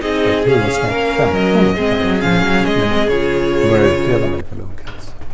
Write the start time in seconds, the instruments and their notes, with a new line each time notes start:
0.00 cello C4, viola D#4, violin G#4 D#5
0.45 viola C#4, cello C#4, violin F5
0.88 cello A#3, violin A#4
1.32 cello F#3, violin D#5
1.75 cello G#3, viola C4, violin G#4
2.02 cello F#3
2.19 cello F3, viola C#4, violin F5
2.42 cello F#3
2.65 cello G#3, violin D#5
2.87 viola C4
3.07 cello C#3, viola F4, violin C#5